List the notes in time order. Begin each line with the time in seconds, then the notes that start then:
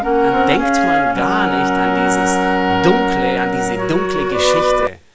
0.00 A#3 C#4 A#4 F#5
0.31 C4
0.58 C#4 G#4 F5
1.14 F#3 A#4 F#5
3.77 F#4 C#5
4.32 B3 B4 D5